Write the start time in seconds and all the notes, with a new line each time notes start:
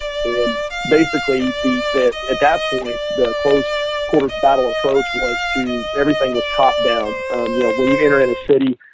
0.00 D5
0.70 F5
1.39 D5
2.12 D#5
2.85 D5
4.28 D#5
4.94 F5
5.66 D#5
6.34 D5
7.03 C5